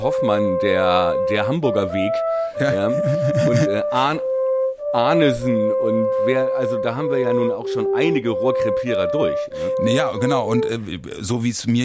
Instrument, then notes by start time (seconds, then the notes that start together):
horn
0.00 C5
1.62 D5
1.89 E5
2.53 D5
4.12 C5
4.78 D5
5.39 C5
6.97 B4
7.60 G4
8.24 C5
8.86 D5
9.50 C5
10.13 B4
10.43 A4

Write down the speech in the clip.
Hoffmann, der der Hamburger Weg, ja, ja und äh, Arn, Arnesen und wer, also da haben wir ja nun auch schon einige Rohrkrepierer durch. Ne? Ja, genau. Und äh, so wie es mir